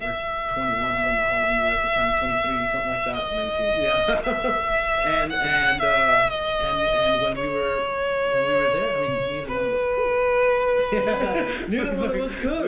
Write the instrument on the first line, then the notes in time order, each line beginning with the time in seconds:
violin
0.00 E5
3.13 D#5
4.23 E5
5.29 F#5
5.79 E5
6.29 D#5
7.34 C#5
9.48 B4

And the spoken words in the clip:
we're 21. I don't know how old you were at the time, 23, something like that. 19. Yeah. and and uh, and and when we were when we were there, I mean neither one of us cooked. Yeah. Neither one of us cook.